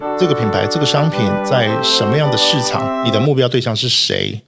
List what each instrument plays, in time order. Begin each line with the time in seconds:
0.00 bassoon D3, trombone D4, saxophone F#4, clarinet A4
1.09 bassoon G3, saxophone G4, clarinet B4
1.63 bassoon A3, trombone C4, clarinet C5
1.91 saxophone F#4
2.19 bassoon B3, trombone D4, saxophone G4, clarinet D5
2.71 trombone C4, bassoon C4, clarinet E5